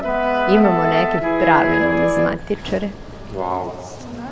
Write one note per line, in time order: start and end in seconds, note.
0.00 1.21 G#3
0.00 1.20 B3
0.00 0.62 B4
0.00 1.76 E5
0.62 1.21 A4
1.20 2.38 E3
1.20 2.38 E4
1.20 2.39 G#4
1.78 2.37 D5